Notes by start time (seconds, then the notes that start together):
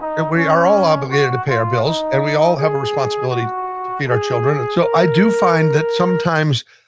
0.00 D#4
0.34 C#4
1.10 F#4
1.48 F4
1.85 D#4
2.58 G#4
3.30 F#4
4.08 G#4
4.80 A#4